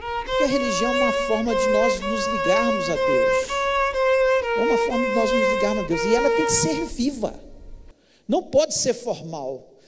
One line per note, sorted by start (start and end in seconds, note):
0.00 0.25 A#4
0.26 0.47 C5
0.47 1.45 C#5
1.48 1.97 C5
2.01 2.94 C#5
2.94 3.44 C5
3.48 3.93 C#5
3.93 4.42 C5
4.42 4.90 A#4
4.90 5.88 C5
5.90 6.89 A#4